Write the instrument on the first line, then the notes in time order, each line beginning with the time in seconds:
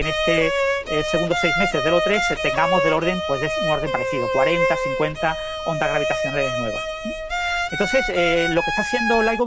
violin
0.02 D#5
0.41 C#5
0.86 D#5
1.30 F5
1.72 D#5
2.13 F5
2.36 D#5
2.55 C#5
3.01 D#5
3.85 C5
5.15 D#5
7.29 F5
7.69 F#5
8.15 F5
8.36 F#5
8.55 G#5